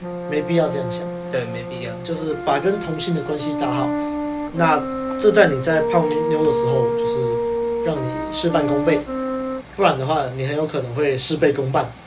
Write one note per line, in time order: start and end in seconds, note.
0.00 2.26 F3
2.26 3.37 F4
3.37 4.50 D4
4.54 5.67 C4
5.68 7.92 A#3
7.92 8.46 D#4
8.46 9.03 D4
9.05 9.61 C4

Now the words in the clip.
没必要这样想。对，没必要。就是把跟同性的关系打好，那这在你在泡妞的时候，就是让你事半功倍。不然的话，你很有可能会事倍功半。